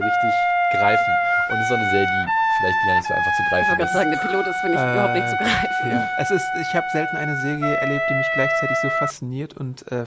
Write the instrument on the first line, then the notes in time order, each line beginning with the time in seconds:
trumpet
0.00 F5
1.49 F#5
2.26 A5
3.03 G#5
3.81 F#5
7.61 E5